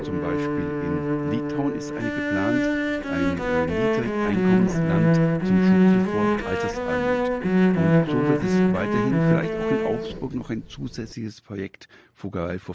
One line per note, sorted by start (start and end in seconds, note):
0.00 2.00 D3
2.00 3.02 D4
3.03 3.37 C#4
3.38 3.68 B3
3.68 4.02 A3
4.05 4.33 G#3
4.33 4.67 F#3
4.73 5.40 E3
5.41 6.05 F#3
6.05 6.39 G#3
6.40 6.73 A#3
6.73 7.41 B3
7.44 7.74 F#3
7.74 8.07 E3
8.07 8.40 D3
8.41 8.75 F#3
8.78 9.11 G#3
9.11 9.42 E3
9.42 10.09 A3